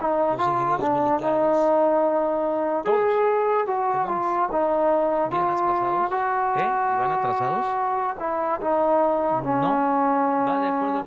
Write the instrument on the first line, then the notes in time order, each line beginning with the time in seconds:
trombone
0.00 D#4
0.38 F4
0.80 D4
1.21 D#4
2.84 G#4
3.67 F#4
4.08 F4
4.51 D#4
5.30 F4
6.10 F#4
8.19 E4
8.60 D#4
9.43 C#4